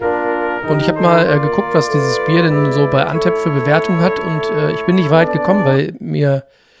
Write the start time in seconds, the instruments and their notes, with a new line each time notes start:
0.00 tuba A#3, trombone D4, horn F4, trumpet A#4
0.62 tuba D#3, trombone D#4, horn G4
0.95 horn A4, trumpet C5
1.24 tuba A#3, trombone F4, horn A#4, trumpet D5
1.87 tuba A3, horn B4
2.49 tuba G#3, trombone E4
3.11 tuba A3, horn A4, trumpet C#5
5.12 tuba B3, trombone D4, trumpet D5
5.46 horn G#4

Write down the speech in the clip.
Und ich habe mal äh, geguckt, was dieses Bier denn so bei Antep für Bewertung hat. Und äh, ich bin nicht weit gekommen, weil mir